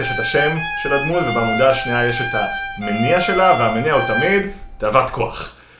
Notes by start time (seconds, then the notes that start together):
0.00 G5
0.55 G#5
1.12 F5
1.69 G5
2.80 F5
3.91 G5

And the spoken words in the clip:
יש את השם של הדמות, ובעמודה השנייה יש את המניע שלה, והמניע הוא תמיד תאוות כוח.